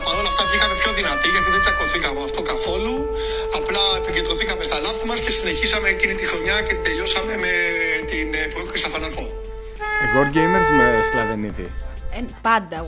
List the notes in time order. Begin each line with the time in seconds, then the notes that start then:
0.00 C#5
1.01 D5
2.03 A4
9.79 G#4
10.34 A4